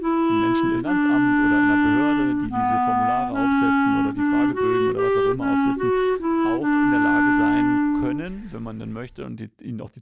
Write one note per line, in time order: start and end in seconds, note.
0.00 0.82 E4
0.83 2.47 D4
2.49 3.31 B3
3.31 4.13 C#4
4.14 4.53 D4
4.53 4.94 F#4
4.95 5.36 G4
5.36 5.76 C#4
5.76 6.17 F#4
6.19 6.59 E4
6.59 8.24 D4